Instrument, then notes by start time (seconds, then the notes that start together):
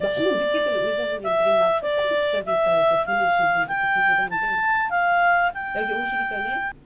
clarinet
0.00 D5
1.23 E5
1.81 D5
2.45 E5
3.06 F5
3.67 G5
4.30 A5
4.90 F5
5.54 G5